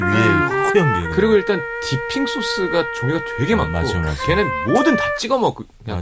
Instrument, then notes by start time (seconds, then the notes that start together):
trumpet
0.00 F4
0.50 G4
0.74 A4
1.03 A#4
4.17 C5
4.67 D5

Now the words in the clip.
위에 음. 허연 게. 그리고 일단 dipping sauce가 종류가 되게 아, 많고 맞아, 맞아. 걔는 뭐든 다 찍어 먹고 그냥.